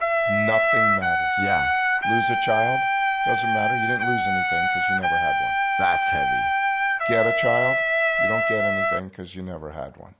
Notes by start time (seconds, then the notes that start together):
0.00 E5
1.01 F#5
2.01 G5
4.00 F#5
5.02 G5
7.00 E5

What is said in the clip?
Nothing matters. Yeah. Lose a child, doesn't matter. You didn't lose anything because you never had one. That's heavy. Get a child, you don't get anything because you never had one.